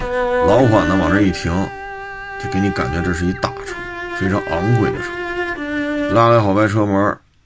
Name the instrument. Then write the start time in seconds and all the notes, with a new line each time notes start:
cello
0.00 B3
0.62 D4
1.24 G4
3.68 F4
4.32 G4
4.96 F4
5.56 D4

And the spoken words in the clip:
老款的往这一停，就给你感觉这是一大车，非常昂贵的车。拉开后排车门，